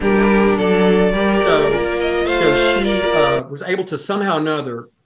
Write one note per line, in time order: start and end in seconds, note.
0.00 0.58 G3
0.00 1.13 D4
0.00 0.57 G4
0.00 0.58 A#4
0.57 1.12 F#3
0.57 1.11 A4
0.57 2.00 D5
1.11 1.41 G3
1.11 1.70 G4
1.11 2.25 A#4
1.42 1.70 A3
1.70 2.25 A#3
1.70 3.39 F4
2.00 2.27 D#5
2.25 2.81 A3
2.25 2.82 C5
2.25 2.84 F5
2.82 3.39 A#3
2.82 3.39 A#4
2.82 3.39 D5